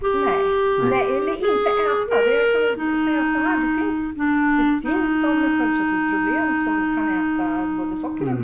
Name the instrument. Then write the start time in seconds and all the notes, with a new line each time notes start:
clarinet
0.01 G4
1.40 G#4
2.07 A#4
2.76 D#4
4.15 D4
4.81 D#4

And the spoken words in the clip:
Nej. Nej. Nej. eller inte äta. Det jag kan väl säga så här, det finns, det finns de med sköldkörtelproblem som kan äta både socker och Mm.